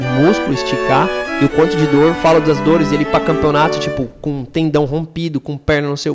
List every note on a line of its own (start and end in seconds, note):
0.00 0.50 B3
0.00 0.24 D4
0.00 0.51 D5
0.00 0.50 G5
0.24 0.49 E4
0.50 1.00 A3
0.50 1.26 F#4
0.50 1.01 C#5
0.50 1.01 A5
1.01 1.25 B3
1.01 1.26 D5
1.01 1.49 G#5
1.25 1.50 C#4
1.25 1.52 E4
1.25 1.50 E5
1.49 1.77 D4
1.49 3.02 D4
1.49 2.00 A4
1.49 2.49 F#5
1.77 2.02 C#4
2.01 2.27 B3
2.01 3.01 B4
2.27 2.52 A3
2.53 3.03 G3
2.53 3.54 E5
3.02 3.51 A3
3.02 3.50 C#4
3.02 3.26 A4
3.26 3.50 G4
3.50 4.01 D3
3.50 4.00 A3
3.50 4.00 F#4
3.50 4.04 D5